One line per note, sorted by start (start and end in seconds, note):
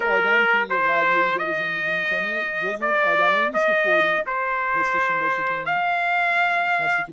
0.00 0.68 A#4
0.69 1.38 C5
1.38 2.79 D#5
2.80 3.51 D5
3.53 4.24 D#5
4.26 5.65 C5
5.65 7.06 F5